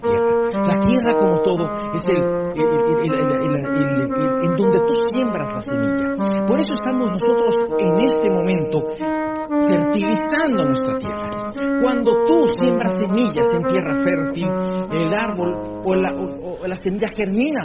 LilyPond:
\new Staff \with { instrumentName = "bassoon" } { \time 4/4 \tempo 4 = 117 ais4 g4 dis4 gis4 | f4 ais4 c'4 cis'4 | c'4 ais4 gis4 cis'4 | g4 gis4 ais4 dis4~ |
dis4. dis'4 d'4 dis'8~ | dis'8 c'4 gis4 cis'4 ais8~ | ais8 f8 fis8 gis8 ais8 c'8 cis'4 | fis4 gis4 gis,4 cis4 | }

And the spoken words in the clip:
tierra. La tierra como todo es el, en donde tú siembras la semilla. Por eso estamos nosotros en este momento fertilizando nuestra tierra. Cuando tú siembras semillas en tierra fértil, el árbol o la, o la, semilla germina